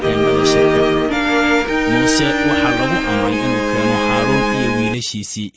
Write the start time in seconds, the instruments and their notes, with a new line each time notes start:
0.00 cello D#3, viola A#3, violin G4 D#5
1.08 cello A#3, viola D4, violin A#4 F5
1.67 viola D#4, cello D#4, violin G5
2.22 cello D4
2.78 cello C4, violin C5
3.03 cello A#3
3.30 cello G#3, violin G#5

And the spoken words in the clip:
teendhada shirka. Muuse waxaa lagu amray inuu keeno haaruun iyo wiilashiisii